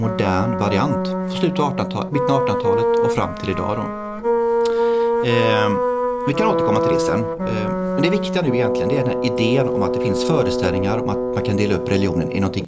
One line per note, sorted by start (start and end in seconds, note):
0.02 2.11 F#3
2.11 2.62 B3
2.62 3.14 A#3
3.17 4.22 G#3
4.22 5.27 A#3
5.28 6.31 B3
6.31 7.36 E3
7.38 8.42 F#3
8.42 12.63 B2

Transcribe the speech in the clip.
modern variant från slutet av 1800 mitten av 1800-talet och fram till idag. Då. Eh, vi kan återkomma till det sen. Eh, men det viktiga nu egentligen det är den här idén om att det finns föreställningar om att man kan dela upp religionen i någonting